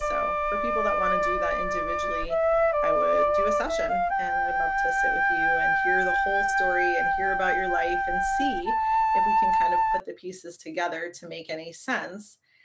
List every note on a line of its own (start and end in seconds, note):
0.00 2.26 D5
2.29 2.72 E5
2.72 3.63 D5
3.67 3.88 E5
3.88 4.09 F5
4.09 8.64 G5
8.64 10.00 A5